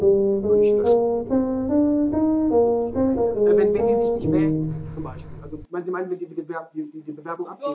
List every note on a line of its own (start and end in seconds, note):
0.00 0.42 G3
0.42 0.83 G#3
0.83 1.25 A#3
1.29 1.69 C4
1.69 2.11 D4
2.12 2.50 D#4
2.50 2.92 A#3
2.94 3.15 C4
3.16 3.35 A#3
3.35 3.76 G#3
3.78 4.20 A#3
4.23 4.65 D#3